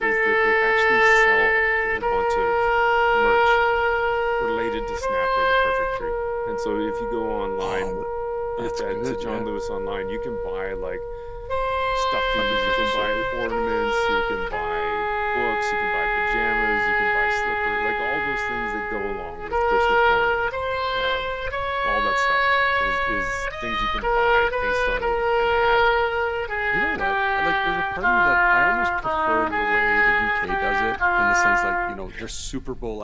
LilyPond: \new Staff \with { instrumentName = "oboe" } { \time 4/4 \tempo 4 = 60 a'2 ais'2~ | ais'4 c''4 ais'2~ | ais'2.~ ais'8 c''8~ | c''4. ais'4 gis'4.~ |
gis'2.~ gis'8 ais'8~ | ais'8 c''4 cis''2 dis''8 | ais'8 b'8 ais'4. gis'8 g'4 | f'4 dis'8 gis'4 g'8 f'4 | }